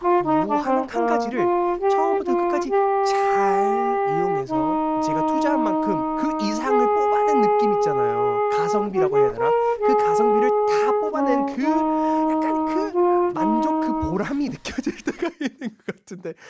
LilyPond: \new Staff \with { instrumentName = "saxophone" } { \time 4/4 \tempo 4 = 135 f'8 dis'8 d'8 c'8 ais4 f'4 | g'4 f'4 g'2~ | g'2 dis'2~ | dis'2. gis'4~ |
gis'1 | fis'8 gis'8 ais'4 gis'2~ | gis'4 cis'4 dis'2~ | dis'4 f'4 dis'2 | }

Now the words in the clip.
뭐, 한, 한 가지를 처음부터 끝까지 잘 이용해서 제가 투자한 만큼 그 이상을 뽑아낸 느낌 있잖아요. 가성비라고 해야 되나? 그 가성비를 다 뽑아낸 그 약간 그 만족 그 보람이 느껴질 때가 있는 것 같은데